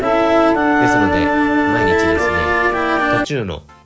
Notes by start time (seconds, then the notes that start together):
0.00 C#4 E4 A4 E5
0.54 D4 F#5
1.09 A5
1.79 A3
1.89 E4
2.15 A#3 F4 D5
2.71 E4 G5
2.99 D4